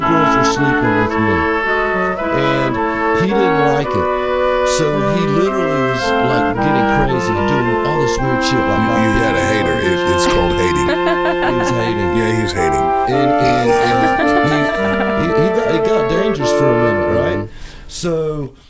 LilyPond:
<<
  \new Staff \with { instrumentName = "flute" } { \time 4/4 \tempo 4 = 110 a'4. b'8 cis''4 dis''4 | e''4 cis''4 fis''4 d''4~ | d''2 e''4 f''4 | g''4 a''2 g''4~ |
g''2 a''2~ | a''2. g''4 | f''4 g''4 f''8 e''4.~ | e''2 d''2 | }
  \new Staff \with { instrumentName = "oboe" } { \time 4/4 e'4 fis'8 gis'8 a'2 | b'4 a'4 cis''4 b'4~ | b'2 c''2 | ais'4 a'8 ais'8 c''2~ |
c''1~ | c''1 | d''1~ | d''4 cis''4 a'2 | }
  \new Staff \with { instrumentName = "clarinet" } { \time 4/4 cis'4 d'4 e'4 fis'4 | e'2 cis'4 fis'4~ | fis'4 g'2 c'8 d'8 | e'4 f'2 e'4~ |
e'2 f'2~ | f'2. g'4 | a'4 ais'4 a'4 ais'4 | a'8 ais'8 a'8 g'8 f'2 | }
  \new Staff \with { instrumentName = "bassoon" } { \time 4/4 a,4 a2 gis8 fis8 | gis4 a4 ais4 b4~ | b4 g4 c'4 a4 | g4 f8 g8 a8 ais8 c'4~ |
c'2 f2~ | f2 f'4 e'4 | d'4 ais8 c'8 d'4 g4 | a2 d2 | }
>>